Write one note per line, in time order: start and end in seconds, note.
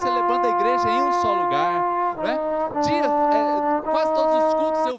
0.00 2.16 F4
2.16 2.71 D#4
2.73 3.82 D4
3.85 4.91 D#4